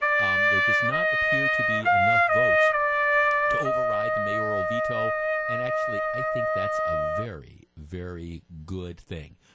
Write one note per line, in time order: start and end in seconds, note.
0.01 0.91 D5
0.91 1.82 D#5
1.84 2.28 F5
2.28 2.73 D#5
2.73 3.64 D5
3.64 7.26 D#5